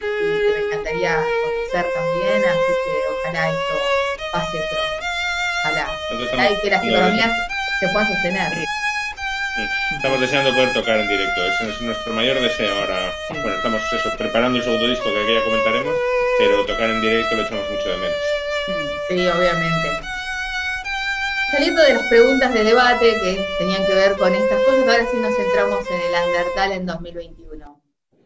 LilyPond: \new Staff \with { instrumentName = "violin" } { \time 4/4 \tempo 4 = 72 gis'4 ais'4 c''2 | cis''4 dis''4 f''4 dis''4 | f''4 g''4 gis''4 g''4 | gis''4 f''4 dis''2 |
e''4 dis''4 cis''4 b'4 | e''4 d''2 e''4 | fis''4 g''4 fis''4 e''4 | d''4 c''4 b'4 c''4 | }